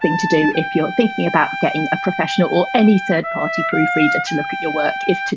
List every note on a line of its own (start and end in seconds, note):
0.00 0.53 A5
0.53 3.21 G5
3.22 3.72 E5
3.72 4.25 F5
4.26 5.33 G5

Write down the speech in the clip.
thing to do if you're thinking about getting a professional or any third party proofreader to look at your work is to